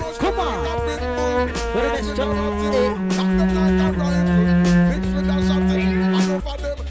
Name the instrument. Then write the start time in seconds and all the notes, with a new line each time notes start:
cello
0.00 A#3
0.98 B3
1.50 A#3
1.98 G#3
2.95 F#3
3.94 F3
4.95 F#3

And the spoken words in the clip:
Come on. With a Mix with mister. the ratty. Hey. Lock them like a with the. And over them.